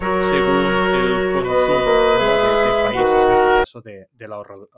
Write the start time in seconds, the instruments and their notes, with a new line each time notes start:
0.00 bassoon F#3, clarinet F#4, oboe A#4, flute C#5
1.43 bassoon B3, oboe B4, flute D#5
1.84 bassoon A#3
2.16 bassoon G#3, clarinet G#4, flute E5
2.92 bassoon D#3, clarinet F#4, flute F#5
3.29 oboe A#4